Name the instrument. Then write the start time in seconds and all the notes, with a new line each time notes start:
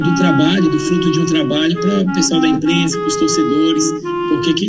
clarinet
0.00 C#4
0.55 F#4
1.73 G#4
2.03 C#4
2.29 C4
2.62 C#4
2.89 G#4
4.01 F4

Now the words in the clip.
do trabalho, do fruto de um trabalho, para o pessoal da imprensa, para os torcedores, porque quem